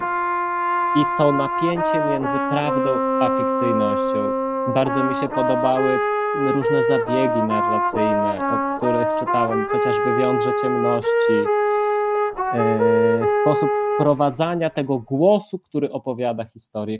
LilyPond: \new Staff \with { instrumentName = "trombone" } { \time 4/4 \tempo 4 = 136 f'1 | dis'4 cis'4 c'2~ | c'2. cis'4 | dis'4 gis'2 ais'4 |
dis'4 f'4 dis'4 cis'4 | dis'4 f'8 g'8 gis'2~ | gis'4 ais'4 gis'2 | fis'8 gis'8 ais'4 gis'2 | }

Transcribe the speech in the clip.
i to napięcie między prawdą a fikcyjnością. Bardzo mi się podobały różne zabiegi narracyjne, o których czytałem, chociażby w Jądrze Ciemności, e, sposób wprowadzania tego głosu, który opowiada historię.